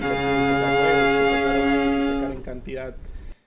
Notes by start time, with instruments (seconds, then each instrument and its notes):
0.00 cello C#3, viola C#4, violin G#4 F5
1.27 cello C#4